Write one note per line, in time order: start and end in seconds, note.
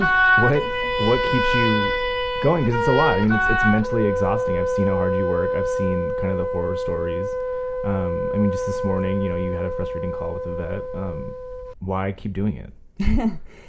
0.00 0.53 F#4
0.53 2.70 B4
2.70 3.25 A#4
3.29 3.81 F#4
3.81 11.71 B4